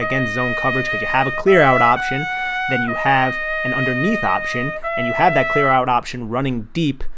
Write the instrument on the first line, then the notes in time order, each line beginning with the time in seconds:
trumpet
0.00 D#5
1.46 E5
1.95 F#5
2.87 D#5
4.82 E5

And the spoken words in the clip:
Again, zone coverage because you have a clear out option, then you have an underneath option, and you have that clear out option running deep,